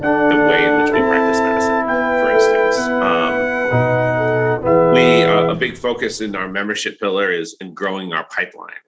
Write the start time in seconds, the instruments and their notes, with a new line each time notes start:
0.00 tuba D4, trombone D4, horn A4, trumpet F#5
0.91 tuba C4, trombone E4, trumpet A5
1.85 tuba B3, horn B4, trumpet G5
2.31 tuba A3
2.76 tuba B3, trumpet F#5
3.71 tuba B2, trombone D#4
4.16 horn A4
4.61 tuba E3, trombone B3, horn G#4, trumpet E5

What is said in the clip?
the way in which we practice medicine, for instance? Um, we uh, a big focus in our membership pillar is in growing our pipeline.